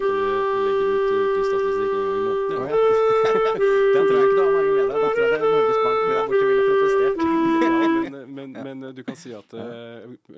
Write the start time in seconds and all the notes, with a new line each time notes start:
0.00 G4
2.69 A4
3.57 G4
4.92 A4
5.14 A#4
5.39 A4
6.29 G4
7.15 E4